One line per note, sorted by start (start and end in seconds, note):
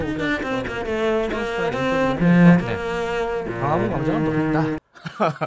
0.00 0.19 D#4
0.19 0.41 D4
0.42 0.64 C4
0.67 0.85 A#3
0.85 1.29 A3
1.33 1.72 A#3
1.72 2.16 C4
2.20 2.59 F3
2.59 3.46 A#3
3.47 3.91 A#2
3.92 4.78 D#3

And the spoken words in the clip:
우리 어, 최강 시사랑 인터뷰를 하면서 네. 광화문 광장은 넓다.